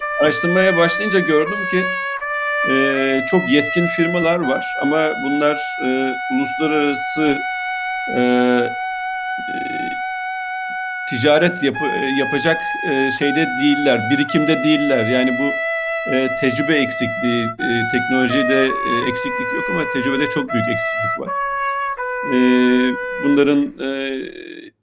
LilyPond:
\new Staff \with { instrumentName = "trumpet" } { \time 4/4 \tempo 4 = 82 d''2 cis''4 d''4 | e''2 fis''2~ | fis''1~ | fis''1 |
gis''2 fis''4. e''8~ | e''1 | fis''4 dis''8 cis''8 b'2 | e''4 cis''4 b'2 | }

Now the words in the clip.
Araştırmaya başlayınca gördüm ki e, çok yetkin firmalar var ama bunlar e, uluslararası e, e, ticaret yap yapacak e, şeyde değiller, birikimde değiller. Yani bu e, tecrübe eksikliği, e, teknolojide e, eksiklik yok ama tecrübede çok büyük eksiklik var. E, bunların e,